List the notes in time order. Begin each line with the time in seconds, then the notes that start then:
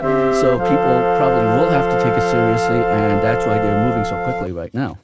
0.00 C4 G4 C5 E5
0.56 F3 A4 F5